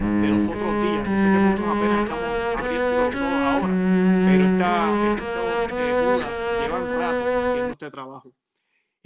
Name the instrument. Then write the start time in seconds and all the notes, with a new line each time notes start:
cello
0.00 G#2
0.53 G#3
1.06 G3
1.57 G#3
2.06 A#3
2.60 B3
3.13 C#4
3.61 F#3
4.66 G#3
5.18 A#3
5.69 B3
6.22 A#3
6.70 B3